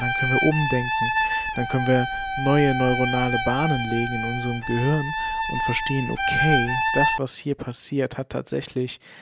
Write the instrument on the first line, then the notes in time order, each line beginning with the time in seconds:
violin
0.00 G5
0.52 A5
1.53 G5
4.62 A5
6.17 G5
6.67 A5